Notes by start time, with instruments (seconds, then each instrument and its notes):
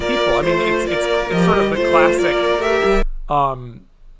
0.00 cello A#3, viola F4, violin A#4 D5
0.41 cello A3, violin C5
0.86 cello A#3, violin A#4 D5
1.30 cello F3, viola G4, violin D#5
1.54 cello G3
1.72 cello A3, viola F4, violin C5
2.17 cello A#3, violin A#4 D5
2.58 cello A3, viola G4, violin E5
2.84 cello G3